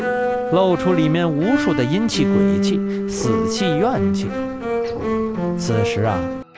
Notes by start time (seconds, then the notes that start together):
0.00 B3
0.71 C4
1.42 D4
2.11 G3
3.23 A3
3.57 B3
3.93 G3
4.29 C4
4.60 A#3
5.02 A3
5.35 F3
5.68 A#3
6.07 C4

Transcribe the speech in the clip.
露出里面无数的阴气、鬼气、死气、怨气。此时啊，